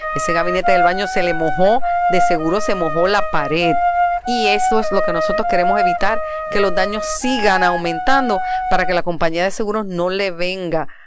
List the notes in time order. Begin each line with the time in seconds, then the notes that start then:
0.00 D#5
0.62 F5
0.88 F#5
1.80 F5
2.37 D#5
3.60 F5
4.22 F#5
4.81 D#5
5.41 F5
5.98 D#5
7.21 G#5
7.82 F#5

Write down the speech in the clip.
Ese gabinete del baño se le mojó, de seguro se mojó la pared. Y eso es lo que nosotros queremos evitar, que los daños sigan aumentando para que la compañía de seguros no le venga